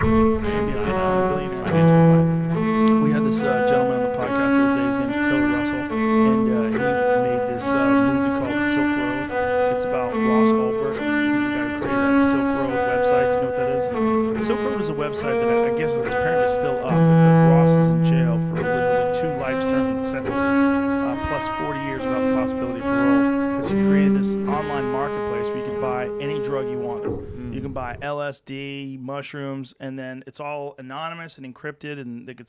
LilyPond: \new Staff \with { instrumentName = "double bass" } { \time 4/4 \tempo 4 = 71 a8 gis8 fis4 e4 a4 | b4 cis'4 d'4 a4 | b4 cis'4 d'4 b4 | a4 d'4 cis'4 b4~ |
b8 a8 gis4 ais4 b4 | e2 b4 c'4 | cis'4 dis'4 c'4 cis'4 | g4 gis2. | }